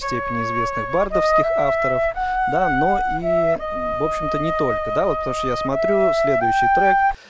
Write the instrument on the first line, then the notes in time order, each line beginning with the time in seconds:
flute
0.01 C#5
1.10 D#5
1.42 E5
2.14 F#5
3.21 E5
3.58 D#5
5.71 E5
6.41 G5